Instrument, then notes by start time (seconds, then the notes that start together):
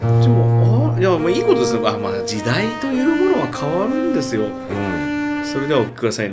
double bass
0.01 A#2
1.17 A#3
2.35 D#4
2.95 D4
3.53 C4
4.73 D4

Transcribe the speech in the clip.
でもあいやまあいいことですね。あまあ時代というものは変わるんですよ。うん。それではお聞きください。